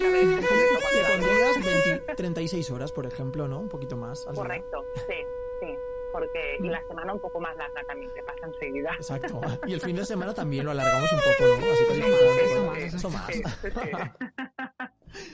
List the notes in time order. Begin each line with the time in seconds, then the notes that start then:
0.00 F#4
0.41 B4
0.79 C#5
1.20 B4
1.63 C#5
1.98 B4
10.81 E5
11.00 D#5
11.19 C#5
11.39 B4
11.60 A#4
11.99 B4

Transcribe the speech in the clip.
que haber hecho un poquito más le largo. pondrías 20 36 horas, por ejemplo, ¿no? Un poquito más. al día. Correcto, sí, sí. Porque, y la semana un poco más larga también, que pasa enseguida. Exacto. Y el fin de semana también lo alargamos un poco, ¿no? Así para Eso disfrutar más, un eso poco. más, Eso más. Sí, sí, sí.